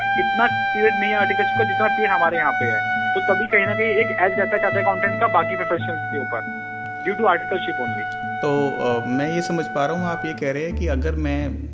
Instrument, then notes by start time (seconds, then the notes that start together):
trumpet
0.00 G5
2.32 F#5
3.50 E5
5.79 F#5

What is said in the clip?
इतना पीरियड नहीं है आर्टिकलशिप का जितना पीरियड हमारे यहाँ पे है। तो तभी कहीं ना कहीं एक एज रहता है चाहता अकाउंटेंट का बाकी प्रोफेशनल के ऊपर ड्यू टू आर्टिकलशिप ओनली तो uh, मैं ये समझ पा रहा हूँ आप ये कह रहे हैं कि अगर मैं